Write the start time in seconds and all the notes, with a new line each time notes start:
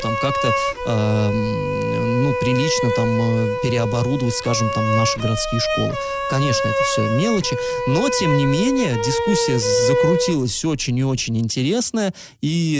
0.00 C#5
0.75 B4
4.43 C#5
5.19 D#5
5.92 C#5
7.42 B4
8.90 A#4
9.62 B4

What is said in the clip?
там как-то, э, ну, прилично там э, переоборудовать, скажем, там наши городские школы. Конечно, это все мелочи, но, тем не менее, дискуссия закрутилась очень и очень интересная, и